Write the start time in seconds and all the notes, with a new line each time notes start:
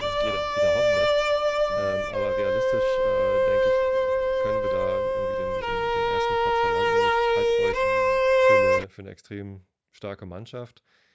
0.00 D5
2.12 C5
5.61 A#4
7.73 C5